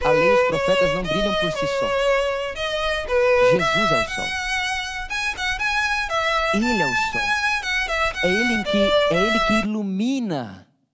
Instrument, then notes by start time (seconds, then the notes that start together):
violin
0.01 B4
0.52 C#5
1.04 D#5
1.54 C#5
2.55 D#5
3.07 B4
3.58 E5
4.07 F#5
5.09 G#5
5.37 F#5
5.59 G#5
6.09 E5
6.61 A5
7.12 G#5
7.62 F#5
7.87 E5
8.13 F#5
8.65 D5
9.13 E5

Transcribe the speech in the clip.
A lei e os profetas não brilham por si só. Jesus é o sol. Ele é o sol. É ele, em que, é ele que ilumina